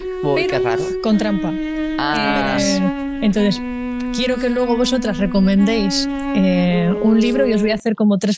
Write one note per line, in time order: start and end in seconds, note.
0.00 1.09 F#4
1.10 2.20 D#4
2.20 3.31 C#4
3.36 5.57 B3
5.57 6.68 C#4
6.69 7.80 G#3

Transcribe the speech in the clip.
Uy, pero qué raro. con trampa. Ah, Eh, entonces, quiero que luego vosotras recomendéis eh, un libro y os voy a hacer como tres